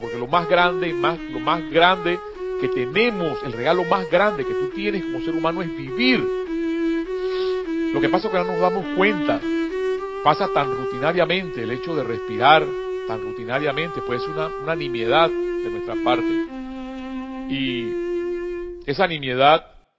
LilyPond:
\new Staff \with { instrumentName = "viola" } { \time 4/4 \tempo 4 = 102 ais'8 gis'8 fis'8 f'8 dis'4 gis'4 | fis'4 gis'4 ais'4 gis'8 fis'8 | e'2 fis'4 e'4 | fis'4 e'4 a'4 d'4 |
e'8 fis'8 g'2 fis'4~ | fis'2. g'4~ | g'4 f'2 e'4 | c'2 f'2 | }